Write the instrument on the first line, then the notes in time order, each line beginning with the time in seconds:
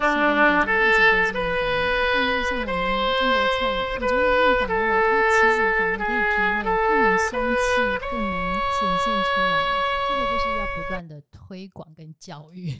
oboe
0.00 D4
0.66 A4
1.34 B4
2.66 C5
4.01 B4
4.68 A4
5.98 G#4
6.64 A4
7.32 B4
8.01 C#5